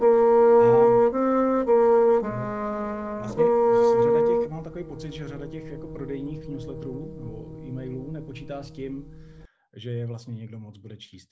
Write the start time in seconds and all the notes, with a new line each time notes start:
0.00 A#3
1.11 C4
1.65 A#3
2.21 G#3
3.36 A#3
4.45 D#3